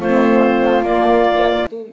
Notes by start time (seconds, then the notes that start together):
0.00 A3 C4 F4 C5
0.83 A#3 D5